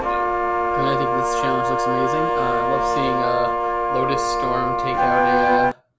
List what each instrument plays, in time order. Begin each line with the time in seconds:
0.00 cello A#3, trombone F4, trumpet D5, flute A#5
4.95 cello B3, flute G5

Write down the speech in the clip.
to do. I mean, I think this challenge looks amazing. Uh, I love seeing uh, Lotus Storm take out a uh,